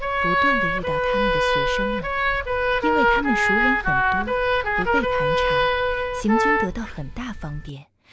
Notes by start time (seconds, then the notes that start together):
0.00 C#5
0.83 B4
2.02 C#5
2.45 B4
2.82 A#4
3.23 G#4
3.83 F#4
4.26 B4
4.64 G#4
4.85 A#4
5.01 B4
6.27 A4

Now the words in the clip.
不断的遇到他们的学生们，因为他们熟人很多，不被盘查，行军得到很大方便。